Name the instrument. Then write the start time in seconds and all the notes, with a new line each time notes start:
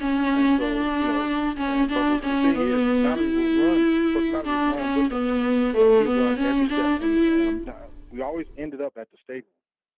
viola
0.00 C#4
0.60 D4
1.56 C#4
1.88 D4
2.23 C#4
2.54 B3
3.16 E4
4.44 D4
4.78 C#4
5.10 B3
5.73 A3
6.05 B3
6.36 C#4
6.69 D4
7.00 E4